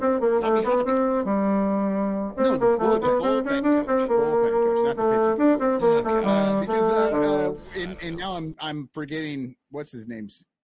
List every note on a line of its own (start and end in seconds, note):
0.00 0.20 C4
0.20 0.41 A#3
0.41 0.62 A3
0.63 0.84 B3
0.84 1.24 C4
1.24 2.32 G3
2.36 2.58 C4
2.59 2.78 A#3
2.78 2.99 A3
3.01 3.22 B3
3.22 3.43 C4
3.44 3.62 C#4
3.62 3.83 D4
3.87 4.08 C4
4.08 4.94 A#3
4.96 5.37 A3
5.37 5.58 D4
5.59 5.80 C4
5.80 6.02 A#3
6.03 6.23 A3
6.23 6.66 G3
6.66 7.09 A3
7.09 7.53 D3